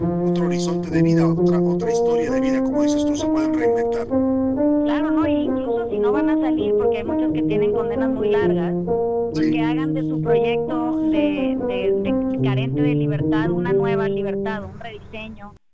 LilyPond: \new Staff \with { instrumentName = "tuba" } { \time 4/4 \tempo 4 = 132 f2 e4 f4 | ais4 c'4 d'4 dis'4 | ais4 c'4 d'4 dis'8 d'8 | c'8 ais8 gis8 dis'4 gis8 ais8 dis'8 |
dis8 gis8 ais8 c'8 gis8 f4 ais8~ | ais8 dis2 ais4 dis'8~ | dis'8 d'8 c'8 b8 g8 c'8. c8. | d4 dis8 f8 g2 | }